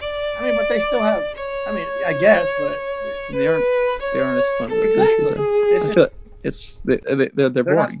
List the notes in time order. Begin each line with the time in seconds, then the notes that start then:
0.00 D5
1.36 C#5
3.32 B4
3.99 C#5
4.69 A4
5.36 G#4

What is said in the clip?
I mean, but they still have. I mean, I guess, but and they aren't they aren't as fun as other Exactly. countries. Though. it's I just feel like it's just they, they, they're they're they're, not, boring.